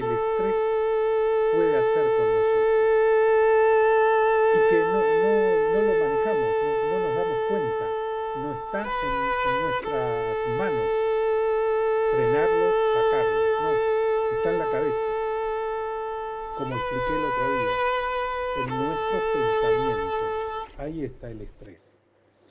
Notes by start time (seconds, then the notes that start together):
0.00 A4
8.84 B4
9.84 A4
16.70 B4
18.69 A4